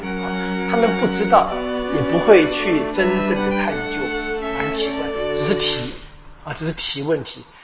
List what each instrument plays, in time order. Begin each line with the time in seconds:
0.00 cello F#3, viola C#4, violin A#4 F#5
1.47 cello B3, viola B3, violin F#4 D5
1.87 viola C#4
2.21 viola D4
2.57 cello A3
2.93 cello G3, violin B4 E5
3.36 violin F#5
3.50 violin G5
3.67 cello A3, violin A4 F#5
4.39 viola C#4, violin E5
4.79 violin D5
5.14 cello D3, viola F#4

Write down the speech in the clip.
啊，他们不知道，也不会去真正的探究，蛮奇怪，只是提啊，只是提问题。